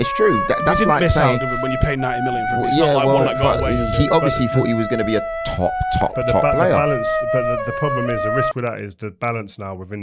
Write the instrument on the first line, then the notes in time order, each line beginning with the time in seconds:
flute
0.01 C#5
0.48 D5
0.99 E5
1.96 F#5
2.95 E5
5.60 F#5
6.12 E5
6.60 D#5
7.57 C#5
8.05 D#5